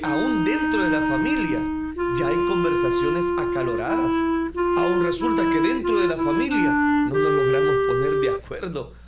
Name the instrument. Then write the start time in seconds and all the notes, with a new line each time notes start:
clarinet
0.00 D#4
1.95 F4
3.85 E4
4.54 F4
5.17 E4
5.81 F4
6.14 E4
6.47 D4
7.11 G4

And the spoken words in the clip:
aún dentro de la familia ya hay conversaciones acaloradas. Aún resulta que dentro de la familia no nos logramos poner de acuerdo.